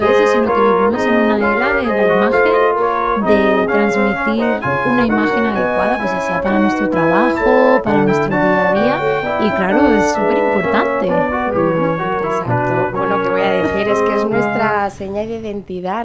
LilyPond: <<
  \new Staff \with { instrumentName = "trumpet" } { \time 4/4 \tempo 4 = 130 dis''4 cis''4 dis''4 f''4 | dis''4 f''8 dis''8 cis''4 dis''4 | f''4. fis''8 gis''4 fis''4 | gis''2 fis''4 gis''4 |
a''4 fis''8 g''8 a''4 g''4~ | g''4 fis''4 e''2 | d''4 cis''2 b'4 | cis''4 dis''2 f''4 | }
  \new Staff \with { instrumentName = "horn" } { \time 4/4 c''4 ais'4 gis'4. ais'8 | c''2 ais'4 gis'4~ | gis'4 cis''8 c''8 cis''8 b'8 ais'4 | dis''4 cis''4. b'4. |
cis''4 a'4 d''4. cis''8 | d''8 e''8 a'4 b'4 cis''4~ | cis''8 b'4. ais'4 fis'4 | ais'2 gis'2 | }
  \new Staff \with { instrumentName = "trombone" } { \time 4/4 gis'4 f'4 dis'4 f'8 g'8 | gis'8 fis'8 f'2 dis'4 | cis'8 c'8 cis'8 dis'8 f'4 fis'4~ | fis'4 e'4 fis'4 e'4~ |
e'4 d'8 e'8 fis'2 | e'4 d'2 cis'4 | d'8 fis'8 g'8 cis'8 fis'8 e'8 d'4 | cis'2 c'4 gis4 | }
  \new Staff \with { instrumentName = "tuba" } { \time 4/4 gis4 ais4 c'4 cis'4 | gis4 a4 ais4 c'4 | cis'2 cis4 dis'8 cis'8 | b4 cis'4 dis'4 e'4 |
a4 d4 d'8 cis'8 b8 a8 | b8 cis'8 d'4 gis4 ais4 | b4 e4 fis4 b,4 | fis2 gis4 cis4 | }
>>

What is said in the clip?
eso, sino que vivimos en una era de la imagen, de transmitir una imagen adecuada, pues ya sea para nuestro trabajo, para nuestro día a día. Y claro, es súper importante. Exacto. Bueno, que voy a decir es que es nuestra seña de identidad,